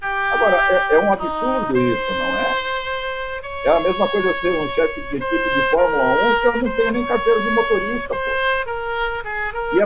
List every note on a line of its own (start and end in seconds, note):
0.01 1.16 G4
1.18 1.74 D#4
1.74 3.42 C5
3.42 5.15 C#5
5.19 5.77 C5
5.77 6.63 A#4
6.64 6.93 C5
6.93 8.08 C#5
8.11 8.66 C5
8.66 9.23 A#4
9.24 9.53 G#4
9.53 9.81 A#4